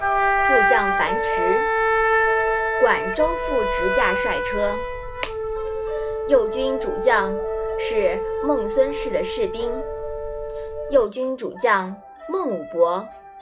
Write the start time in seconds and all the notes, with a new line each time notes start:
0.00 G4
1.06 A4
3.18 B4
5.26 A4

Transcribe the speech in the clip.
副将樊迟。管周副执驾帅车，右军主将是孟孙氏的士兵。右军主将孟武伯，